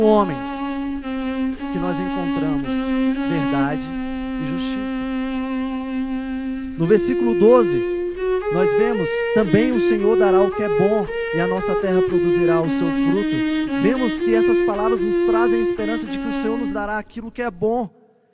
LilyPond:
\new Staff \with { instrumentName = "viola" } { \time 4/4 \tempo 4 = 114 cis'2 c'4 cis'4~ | cis'4 c'4 cis'4 c'4~ | c'1~ | c'4 f'2~ f'8 fis'8 |
gis'4 ais'4 dis'8 f'8 fis'4 | gis'4 ais'4 gis'8 fis'8 f'4 | cis'4 dis'4 cis'8 dis'8 f'4 | fis'8 f'4. dis'8 cis'4. | }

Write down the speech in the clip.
Homem que nós encontramos verdade e justiça. No versículo 12, nós vemos também o Senhor dará o que é bom e a nossa terra produzirá o seu fruto. Vemos que essas palavras nos trazem a esperança de que o Senhor nos dará aquilo que é bom